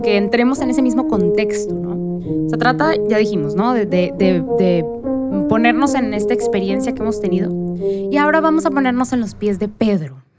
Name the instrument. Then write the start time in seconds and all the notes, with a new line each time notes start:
tuba
0.00 A#3
0.57 D#4
1.12 G#3
1.66 F3
2.25 D#3
2.81 G#3
3.90 C#4
4.20 C4
4.47 A#3
5.03 C4
5.31 D4
5.56 D#4
5.85 C4
6.14 G#3
6.40 A#3
6.68 C4
6.99 G#3
7.25 F3
7.79 G3